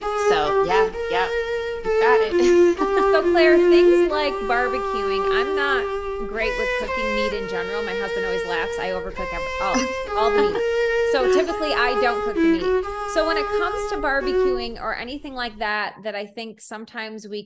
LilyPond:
\new Staff \with { instrumentName = "viola" } { \time 4/4 \tempo 4 = 131 gis'4 g'8 a'8 ais'2 | a'4 f'4 g'4 f'4~ | f'4 g'2.~ | g'2 b'4 c''4 |
ais'1 | c''2 gis'4 ais'4~ | ais'8 fis'8 gis'2 e'8 fis'8 | gis'2. fis'4 | }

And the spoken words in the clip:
so yeah, yeah, you've got it. so Clair, things like barbecuing, I'm not great with cooking meat in general. My husband always laughs. I overcook every, all, all the meat. So typically I don't cook the meat. So when it comes to barbecuing or anything like that, that I think sometimes we